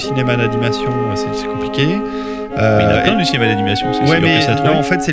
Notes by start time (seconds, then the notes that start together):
0.00 G#3 C4 G#4 D#5
2.49 C#4 F5
2.93 C4
3.33 A#3 A#4 F#5
3.78 C4 D#4 G#4
4.20 C#4 F5
4.85 F#5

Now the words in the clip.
cinéma d'animation euh, c'est c'est compliqué. Mais il y en a Euh, plein du cinéma d'animation, c'est Ouais, dur que mais ça non, trouver. en fait, c'est